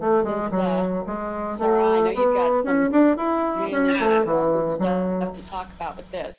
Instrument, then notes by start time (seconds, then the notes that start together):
bassoon
0.00 A3
0.23 G#3
0.50 F#3
1.06 G#3
1.58 A3
2.14 B3
2.63 C#4
2.91 D4
3.17 E4
3.70 C#4
3.99 A3
4.25 E3
4.78 F#3